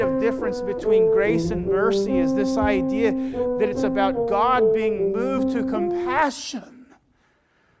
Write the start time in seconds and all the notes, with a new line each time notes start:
0.00 C4
0.40 B3
0.83 A3
1.25 E3
1.43 F3
1.65 G3
2.07 C4
3.33 B3
3.75 C4
4.14 A#3
4.56 A3
4.96 G3
5.36 C4
5.74 F4